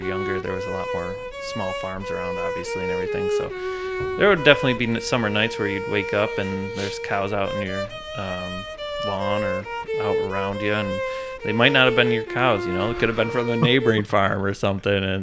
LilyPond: \new Staff \with { instrumentName = "violin" } { \time 4/4 \tempo 4 = 137 fis'4 b'2 cis''4~ | cis''8 b'4. ais'4 gis'4 | fis'2 b'4 ais'4~ | ais'1~ |
ais'4 c''8 d''8 dis''2 | d''4 c''4 ais'8 a'4 b'8 | c''2 ais'4 a'4 | f'2 ais'4. a'8 | }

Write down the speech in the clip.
younger, there was a lot more small farms around, obviously, and everything. So there would definitely be summer nights where you'd wake up and there's cows out in your um, lawn or out around you, and they might not have been your cows. You know, it could have been from the neighboring farm or something. And